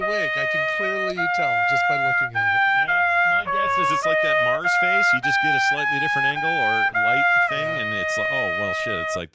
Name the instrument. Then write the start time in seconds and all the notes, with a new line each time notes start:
trumpet
0.00 D#5
1.16 F5
2.33 G5
2.87 F5
3.45 C#5
4.02 D#5
4.63 F5
5.22 G5
5.76 G#5
6.34 G5
6.93 F5
7.48 D#5